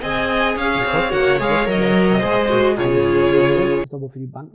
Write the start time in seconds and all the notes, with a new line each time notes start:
0.00 C4 G#4 D#5 G#5
0.55 C#4 C#5 F5
0.85 C4
1.09 A#3 F#4 F#5
1.39 G#3 G#4 F5
1.65 F#3 A#4 D#5
2.18 G#3 G#4 C5
2.49 F#4
2.75 C#3 F4 G#4 C#5